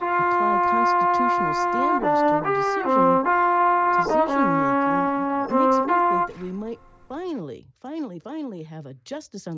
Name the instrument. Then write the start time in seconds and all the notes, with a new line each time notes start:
trombone
0.00 F4
2.02 D4
2.44 G4
2.84 C4
3.25 F4
4.09 D#4
4.27 C#4
5.49 C4
5.88 F4